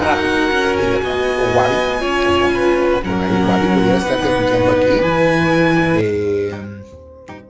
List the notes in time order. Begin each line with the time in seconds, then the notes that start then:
0.00 D#4 F#4 A#4 F#5
0.51 C#4
0.76 G#5
1.02 B3 D#5
1.99 C#4 F4 C#5
2.53 B4
3.02 F#3 C#4 A#4 F#5
4.01 B3 D#4 B4
5.01 E3 E4 G#5